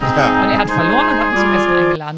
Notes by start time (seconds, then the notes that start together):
0.00 G#2 C4 D#4 G#4
0.66 G#3 D#4 G#4 C5
1.31 G3 F4 D5
1.66 F3